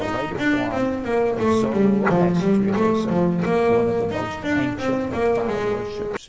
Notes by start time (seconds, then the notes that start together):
0.00 D#4
0.38 D4
0.70 C4
1.04 A#3
1.39 A3
1.72 G3
2.09 F3
2.40 G3
2.75 A3
3.09 F3
3.45 A#3
4.11 D#4
4.43 D4
4.78 C4
5.13 A#3
5.47 G#3